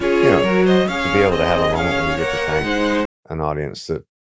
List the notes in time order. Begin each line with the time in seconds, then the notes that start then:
0.00 C#4 F4 G#4 C#5
0.42 F#3 F#4 A#4
0.64 C5 D#5
0.87 C#4 G#4 C#5 F5
1.28 C4 D#5
1.74 C#4 C#5 F5
2.18 A#3 A#4 F#5
2.61 G#3 D#4 C5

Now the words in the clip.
you know, to be able to have a moment where you get to thank an audience that